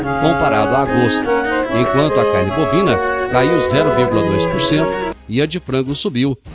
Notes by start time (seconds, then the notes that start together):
0.00 C#3 C#4 G#4 F5
0.45 C#4
0.63 F#5
0.84 C4 D#4 G#5
1.23 A#3 C#4 A#4 F#5
1.44 D#4 C5
1.63 C#4 E4 C#5 E5
1.87 F#4
2.05 G#3 G#4 C5 D#5
2.47 C#4 C#5 E5
2.86 A#3 F#4 F#5
3.30 B3 B4 D#5
3.47 A#3
3.69 G#3 B3 E5
3.89 F#3
4.10 E3 G#4 D#5
4.32 C#5
4.51 C#3 E4
4.73 F#3 C#4 A#4
4.92 F#4
5.02 E4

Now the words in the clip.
comparado a agosto, enquanto a carne bovina caiu 0,2% e a de frango subiu